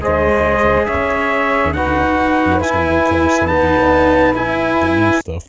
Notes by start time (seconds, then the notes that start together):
0.00 G#3 G#4 C5 D#5
0.85 C#4 C#5 E5
1.72 D#4 F#4 B4 F#5
2.60 E4 G#5
3.47 B3 D#4 A5
4.34 E4 G#5